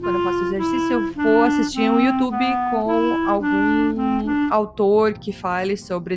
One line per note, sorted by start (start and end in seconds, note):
0.00 0.55 F4
0.55 1.11 E4
1.15 1.71 D4
1.72 2.28 C4
2.28 2.84 B3
2.85 3.38 E4
3.38 3.94 D4
3.94 4.22 C4
4.23 4.51 D4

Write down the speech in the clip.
Quando eu faço exercício, eu vou assistir um YouTube com algum autor que fale sobre